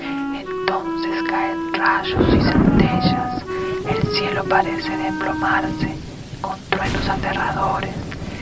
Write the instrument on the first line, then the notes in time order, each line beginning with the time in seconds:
clarinet
0.00 C#4
0.43 F#4
0.80 E4
2.01 F#4
2.19 E4
2.40 D#4
2.62 C#4
2.80 B3
3.43 F#4
3.83 G#4
3.91 A4
4.02 G#4
4.42 F#4
4.61 E4
4.79 D#4